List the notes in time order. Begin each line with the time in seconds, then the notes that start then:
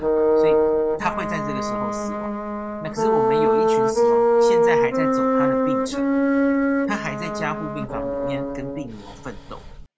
0.00 D#3
0.99 G#3
2.95 A3
3.94 A#3
4.90 C4
5.91 C#4
6.87 G#3
7.88 C#3